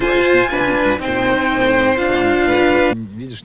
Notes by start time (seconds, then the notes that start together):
0.00 F4 C5 G#5
0.50 D4 B4
0.98 C4 D#4 C5 G5
1.96 D4 F4 F5
2.47 B4